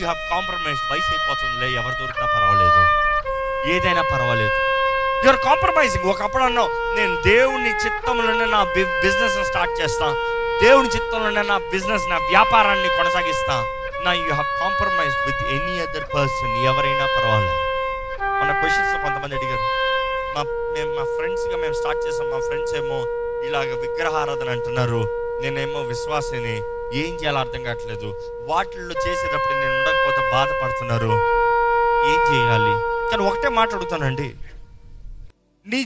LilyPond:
\new Staff \with { instrumentName = "oboe" } { \time 4/4 \tempo 4 = 56 dis''2 d''4 c''4~ | c''2 ais'4 gis'8 ais'8 | c''4 ais'2 c''4~ | c''4 cis''2 c''4~ |
c''4 g'4 c''4 ais'4~ | ais'1~ | ais'2. c''4~ | c''4 ais'2. | }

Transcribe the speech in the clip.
హ్యావ్ కాంప్రమైజ్డ్ వయసు అయిపోతుందిలే ఎవరు దొరికినా పర్వాలేదు. ఏదైనా పర్వాలేదు. యూఆర్ కాంప్రమైజింగ్ ఒకప్పుడు అన్నావు నేను దేవుని చిత్తంలోనే నా బిజినెస్ స్టార్ట్ చేస్తాను దేవుని చిత్తంలోనే నా బిజినెస్ నా వ్యాపారాన్ని కొనసాగిస్తాను నా you have compromised with any other person ఎవరైనా పర్వాలే. మన క్వశ్చన్స్లో కొంతమంది అడిగారు మా మేము మా ఫ్రెండ్స్గా మేము స్టార్ట్ చేసాం మా ఫ్రెండ్స్ ఏమో ఇలాగ విగ్రహారాధన అంటున్నారు నేనేమో విశ్వాసిని ఏం చేయాలో అర్థం కావట్లేదు. వాటిల్లో చేసేటప్పుడు నేను ఉండకపోతే బాధపడుతున్నారు. ఏం చేయాలి? కానీ ఒకటే మాట్లాడుతానండి నీ